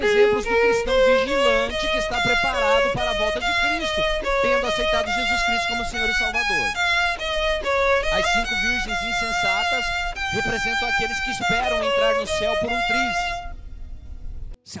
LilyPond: \new Staff \with { instrumentName = "violin" } { \time 4/4 \tempo 4 = 142 gis'4 ais'4 c''4 cis''4 | dis''4 f''4 cis''4 dis''4 | f''4 dis''4 cis''4 dis''4 | f''2 fis''4 gis''4 |
f''4 dis''4 cis''4 dis''8 f''8 | fis''4 f''2. | g''2. f''8 dis''8 | cis''4 dis''4 f''2 | }